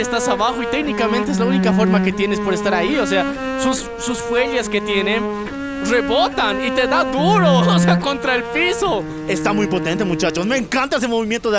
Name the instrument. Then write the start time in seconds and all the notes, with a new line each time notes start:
cello
0.00 B3
0.39 A#3
0.86 G#3
1.27 F#3
2.10 G#3
2.92 C#4
3.35 C4
3.79 A#3
4.62 G#3
5.49 C#4
6.32 C4
7.17 F3
8.01 A#3
8.87 D#3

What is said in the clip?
estás abajo y técnicamente es la única forma que tienes por estar ahí. O sea, sus, sus fuelles que tiene rebotan y te da duro, o sea, contra el piso. Está muy potente, muchachos. Me encanta ese movimiento de